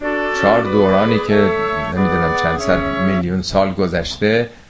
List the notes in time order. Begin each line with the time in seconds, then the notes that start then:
0.00 D4 F#4 A4 D5
0.33 C#4
0.63 B3 B4
1.00 G#4
1.27 A3 A4 C#5 E5
1.93 B3 G#4 D5 F#5
2.57 C#4 C#5 E5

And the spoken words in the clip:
چهار دورانی که نمی‌دونم چند صد میلیون سال گذشته